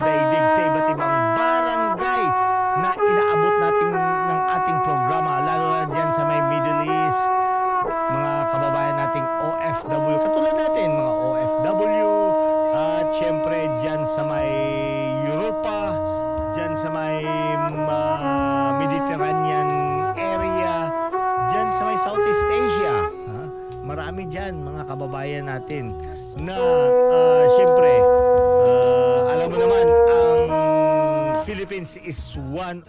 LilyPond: \new Staff \with { instrumentName = "trombone" } { \time 4/4 \tempo 4 = 61 dis'4 e'4 fis'4 gis'4 | fis'2 e'4 fis'4 | e'2 dis'2~ | dis'1~ |
dis'4. e'8 dis'8 cis'4 fis'8~ | fis'8 e'4 fis'4 gis'4 fis'8~ | fis'2. b4~ | b2 ais4 dis'4 | }